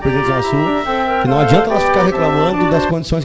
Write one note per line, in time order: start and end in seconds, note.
0.00 0.21 G4
0.00 0.85 G4
0.00 0.42 D5
0.00 0.84 A#5
0.22 0.43 F4
0.43 0.64 E4
0.43 1.26 E5
0.64 0.84 D4
0.85 1.27 C4
0.85 1.06 A4
0.85 1.26 G5
1.06 1.27 A#4
1.26 1.67 A3
1.26 1.68 A4
1.26 1.67 C5
1.26 1.67 F5
1.67 2.09 B3
1.67 2.51 G4
1.67 2.10 D5
1.67 1.97 G5
1.97 2.08 A#5
2.10 2.51 C4
2.10 2.52 E5
2.10 2.91 A5
2.51 2.91 D4
2.51 2.91 F#4
2.51 2.72 D5
2.72 2.91 C5